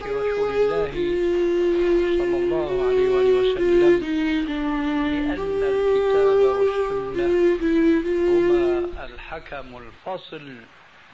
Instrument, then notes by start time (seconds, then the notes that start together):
viola
0.00 G#4
0.94 F4
2.67 F#4
3.58 F4
4.01 D#4
4.47 D4
5.36 G4
7.14 F4
7.59 E4
8.03 F4